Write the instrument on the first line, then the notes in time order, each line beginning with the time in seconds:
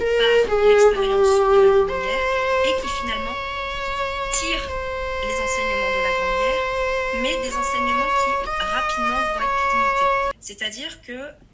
viola
0.00 A#4
0.47 G#4
0.95 G4
1.88 C5
2.83 C#5
4.67 C5
7.50 C#5
8.46 D#5
9.38 C#5